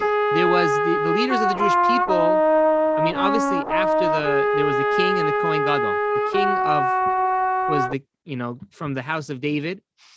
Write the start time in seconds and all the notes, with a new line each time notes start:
0.00 G#4
1.29 F#4
1.59 F4
2.08 D#4
3.13 C#4
3.69 D#4
4.22 G#4
6.33 F#4